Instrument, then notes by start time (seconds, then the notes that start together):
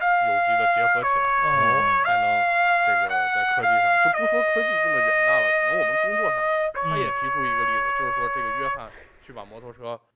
trumpet
0.00 F5
1.02 C#5
2.04 F5
3.09 F#5
3.62 F5
4.13 D#5
6.74 C#5